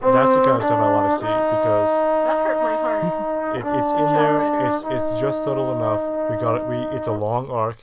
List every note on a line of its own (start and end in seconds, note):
0.02 0.60 C4
0.60 1.20 D4
1.20 3.60 D#4
3.61 4.81 D4
4.81 7.19 D#4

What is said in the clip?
That's the kind of stuff I want to see because that hurt my heart. it, it's Good in job, there. writers. It's it's just subtle enough. We got it. We it's a long arc.